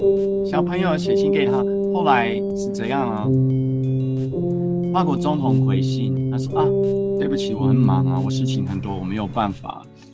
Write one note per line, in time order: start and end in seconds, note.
0.00 0.52 G3
0.52 1.04 F3
1.04 3.22 G3
3.22 4.31 C3
4.34 5.40 F3
5.40 6.50 C3
6.51 7.58 G3
7.58 8.67 C3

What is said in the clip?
小朋友写信给他。后来是怎样啊，法国总统回信，他说啊，对不起，我很忙啊，我事情很多，我没有办法。